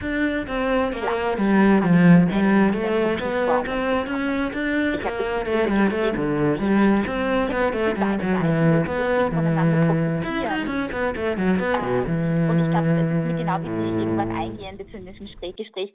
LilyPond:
\new Staff \with { instrumentName = "cello" } { \time 4/4 \tempo 4 = 132 d'4 c'4 ais4 g4 | f4 g4 a4 b4 | c'4 cis'4 d'4 ais4 | a8 g8 a8 d4 g4 c'8~ |
c'8 b8 a8 g8 fis8 e4 b8~ | b8 e2 e'8 dis'8 cis'8 | b8 a8 fis8 b8 b,8 e4.~ | e2 a,2 | }